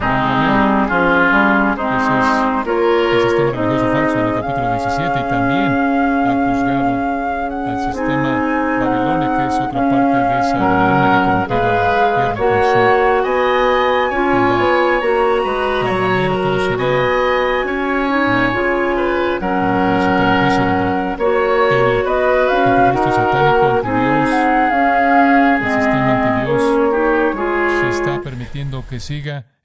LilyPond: <<
  \new Staff \with { instrumentName = "flute" } { \time 4/4 \tempo 4 = 68 gis'2 c''4 cis''4 | dis''4 f''2.~ | f''8 fis''8 gis''4 fis''4 f''4 | fis''4 f''4 fis''4 gis''4~ |
gis''4 ais''2 gis''4~ | gis''2 fis''2 | cis''4 dis''8 f''8 fis''4 gis''8 fis''8 | f''4 dis''4 cis''2 | }
  \new Staff \with { instrumentName = "oboe" } { \time 4/4 dis'4 f'4 dis'4 ais'4 | gis'1~ | gis'1 | ais'4 b'4 cis''4 dis''4 |
cis''4. b'8 cis''8 ais'8 dis''4 | cis''4. b'8 ais'2 | cis''4 b'4 ais'4 gis'4~ | gis'2~ gis'8 g'8 gis'4 | }
  \new Staff \with { instrumentName = "clarinet" } { \time 4/4 c'4 cis'4 c'4 f'4 | dis'4 cis'2.~ | cis'4 dis'2 cis'4~ | cis'4 gis'4 fis'2 |
f'4 fis'2.~ | fis'8 dis'8 f'4 cis'2 | fis'2. dis'4 | cis'4 c'4 cis'8 dis'8 f'4 | }
  \new Staff \with { instrumentName = "bassoon" } { \time 4/4 gis8 g8 f8 g8 gis4 ais4 | c'4 cis'2.~ | cis'4 c'2 cis'4 | fis4 gis4 ais4 b4 |
cis'8 b8 ais8 gis8 fis4 b4 | cis'4 cis4 fis2 | ais4 b8 cis'8 dis'8 ais8 c'4 | cis'4 gis4 ais4 gis4 | }
>>